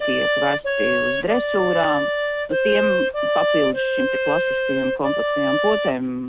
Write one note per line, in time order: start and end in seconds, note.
0.00 0.62 D5
0.64 1.26 C#5
1.27 2.49 D5
2.49 3.12 C5
3.13 3.73 D5
3.73 4.98 C5
5.03 5.93 D5